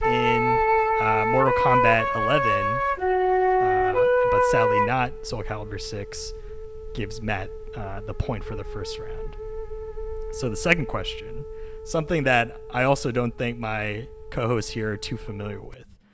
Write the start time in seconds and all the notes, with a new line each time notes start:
0.01 A4
1.45 B4
1.98 C#5
2.97 F#4
3.93 B4
4.90 A4